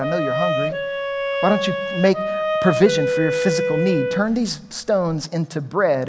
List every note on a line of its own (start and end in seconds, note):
0.00 0.71 D#5
0.71 2.12 C#5
2.13 2.83 D#5
2.83 4.24 B4